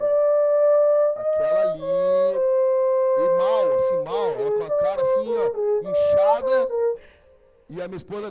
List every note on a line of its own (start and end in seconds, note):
0.00 1.16 D5
1.16 1.74 D#5
1.79 2.33 C#5
2.33 4.08 C5
4.09 4.36 A#4
4.36 4.65 G#4
4.68 4.96 D5
4.96 5.25 C5
5.26 5.54 A#4
5.54 5.83 G#4
5.85 6.40 D5
6.40 6.69 C5
6.69 6.98 A#4